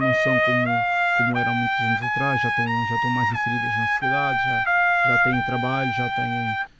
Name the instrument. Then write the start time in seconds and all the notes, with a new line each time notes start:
trumpet
0.00 D#5
0.66 F5
1.34 G5
2.01 G#5
2.66 A#5
3.34 G#5
4.01 G5
4.66 F5
5.32 G5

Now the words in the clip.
não são como, como eram há muitos anos atrás, já estão, já estão mais inseridas na sociedade, já, já têm trabalho, já têm.